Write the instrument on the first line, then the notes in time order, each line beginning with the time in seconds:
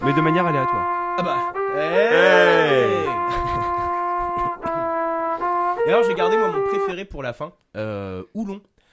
trombone
0.01 F4
1.54 G4
1.92 A#4
2.30 A4
2.67 G4
3.05 F4
4.63 E4
5.40 F4
5.77 A#4
6.17 A4
6.53 G4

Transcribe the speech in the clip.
Mais de manière aléatoire. Ah bah. Hey Et alors j'ai gardé moi mon préféré pour la fin, euh, Oulon.